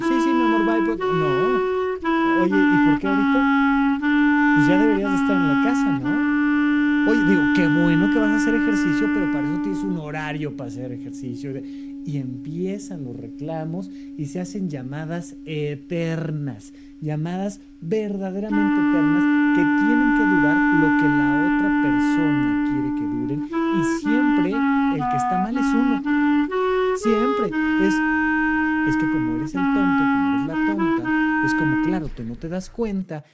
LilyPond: \new Staff \with { instrumentName = "clarinet" } { \time 4/4 \tempo 4 = 60 e'4 fis'4 e'8 d'8 cis'4 | d'4 cis'4 d'2~ | d'2 cis'2~ | cis'1~ |
cis'2~ cis'8 d'4.~ | d'2.~ d'8 e'8 | d'8 cis'8 b8 cis'8 d'8 fis'8 gis'8 dis'8~ | dis'4. cis'4 dis'16 e'16 dis'4 | }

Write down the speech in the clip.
Sí, sí, mi amor, bye. Pues, no, Oye, ¿y por qué ahorita? Pues ya deberías de estar en la casa, ¿no? Oye, digo, qué bueno que vas a hacer ejercicio, pero para eso tienes un horario para hacer ejercicio. Y empiezan los reclamos y se hacen llamadas eternas, llamadas verdaderamente eternas que tienen que durar lo que la otra persona quiere que duren. Y siempre el que está mal es uno. Siempre es, es que como eres el tonto, como eres la tonta, es como, claro, tú no te das cuenta,